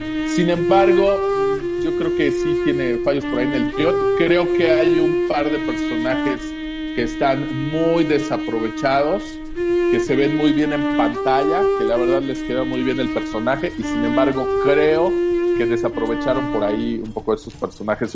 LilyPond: \new Staff \with { instrumentName = "viola" } { \time 4/4 \tempo 4 = 113 dis'4 f'4 g'4 f'4~ | f'2 d'4 g'4 | f'2 dis'4. d'8 | dis'1~ |
dis'2 f'4 dis'4 | d'4 g'4. f'8 dis'4~ | dis'2 d'4 g'4 | f'2 d'2 | }